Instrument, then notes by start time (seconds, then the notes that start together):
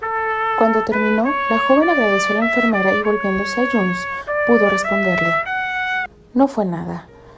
trumpet
0.01 A4
0.91 B4
1.23 C#5
1.81 D5
2.41 E5
2.73 D5
3.04 C#5
4.27 D5
4.83 E5
5.45 F#5